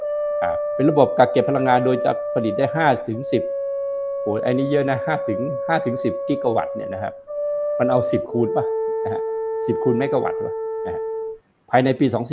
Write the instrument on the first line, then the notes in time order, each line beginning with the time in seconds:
horn
0.00 D5
3.11 C#5
7.26 D5
8.28 A4